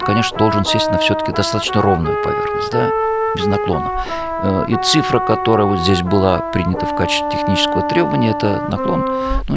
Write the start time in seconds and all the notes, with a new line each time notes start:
0.00 F#4
0.35 E4
0.65 D#4
1.33 E4
1.67 F#4
2.04 G#4
2.71 A4
3.39 G#4
3.72 F#4
4.08 E4
4.71 F#4
6.05 E4
6.75 D4
8.74 C4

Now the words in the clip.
конечно, должен сесть на все-таки достаточно ровную поверхность. Да? Без наклона. Э, и цифра, которая вот здесь была принята в качестве технического требования, это наклон ну,